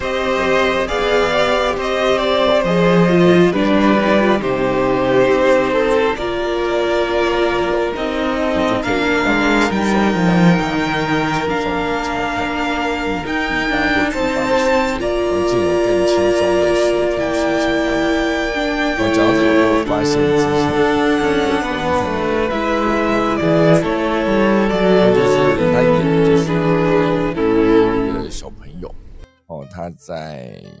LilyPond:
<<
  \new Staff \with { instrumentName = "violin" } { \time 4/4 \tempo 4 = 68 dis''4 f''4 dis''8 d''8 dis''4 | d''4 c''2 d''4~ | d''4 dis''4 f''4 g''4~ | g''4 f''2 g''4 |
a''4 ais''2~ ais''8 g''8~ | g''2~ g''8 fis''4.~ | fis''4. e''4 d''8 cis''4 | d''8 cis''8 b'8 a'8 b'4 a'4 | }
  \new Staff \with { instrumentName = "violin" } { \time 4/4 c''4 d''4 c''2 | b'4 g'4. a'8 ais'4~ | ais'4. a'8 ais'2~ | ais'1 |
c''4 d''2.~ | d''4. cis''4 a'4.~ | a'8 b'2 gis'8 a'4~ | a'2 gis'4 e'4 | }
  \new Staff \with { instrumentName = "viola" } { \time 4/4 g'4 gis'8 g'4. gis'8 f'8 | d'8 dis'16 f'16 dis'2 f'4~ | f'4 dis'4 d'4 dis'4~ | dis'4 d'2 dis'4~ |
dis'4 f'2~ f'8 e'8~ | e'4 d'8 e'4 d'4.~ | d'4. e'2~ e'8 | fis'4 b8 cis'8 d'4 cis'4 | }
  \new Staff \with { instrumentName = "cello" } { \time 4/4 c'4 b4 c'4 f4 | g4 c4 c'4 ais4~ | ais4 c'4 ais8 gis8 g8 f8 | dis4 ais2 dis'8 d'8 |
c'4 ais2.~ | ais4. a4 d4 d'8 | cis'8 b8 a8 gis4 e8 a8 g8 | fis8 d8 e2 a,4 | }
>>